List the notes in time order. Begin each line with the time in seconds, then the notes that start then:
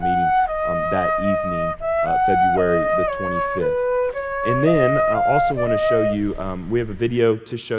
0.00 F#5
0.46 D#5
1.80 E5
2.05 F#5
2.56 D#5
3.07 C#5
3.60 B4
4.13 C#5
4.64 D#5
5.14 F5
5.55 D5
5.66 D#5